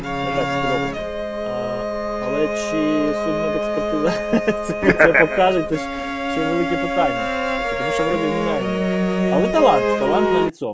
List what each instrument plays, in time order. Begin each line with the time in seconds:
0.00 cello C#3, viola G#4, violin C#5 F5
0.93 cello G#3, violin C5 D#5
5.71 cello C#4, violin C#5 F5
7.16 cello C4
7.61 cello A#3, viola A#4
8.11 cello G#3
8.57 cello F#3, violin D#5
9.53 cello G#3, viola G#4, violin C5
10.00 viola F#4, violin A#4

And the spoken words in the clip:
не так скльопано. А, але чи судмедекспертиза це, це покаже, це ще велике питання. Тому що вроді вміняємий. Але талант, талант на ліцо.